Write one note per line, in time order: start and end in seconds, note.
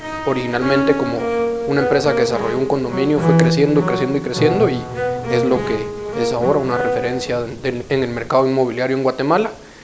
0.00 0.58 D#4
0.60 1.18 C#4
1.18 1.75 A#3
1.75 2.04 B3
2.04 2.33 A#3
2.33 2.90 G#3
2.90 3.20 F#3
3.20 3.79 E3
3.79 4.37 F#3
4.37 4.94 B2
4.94 5.23 B3
5.24 5.53 A#3
5.54 6.12 G#3
6.12 6.41 A#3
6.43 6.68 F#3
6.68 7.26 B3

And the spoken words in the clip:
originalmente como una empresa que desarrolló un condominio fue creciendo, creciendo y creciendo y es lo que es ahora una referencia en el mercado inmobiliario en Guatemala.